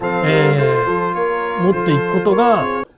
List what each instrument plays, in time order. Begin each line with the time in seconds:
0.00 tuba F3, trombone C4, horn A4, trumpet F5
0.27 tuba G3, horn A#4
0.57 tuba A3, trombone F4, trumpet C5, horn C5
0.86 tuba F3, horn A4
1.13 tuba A#3, horn A#4, trumpet C#5
1.72 tuba F3, horn A4, trumpet C5
2.27 tuba A#3, horn A#4, trumpet C#5
2.58 tuba C4, horn G#4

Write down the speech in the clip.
えー、持っていくことが、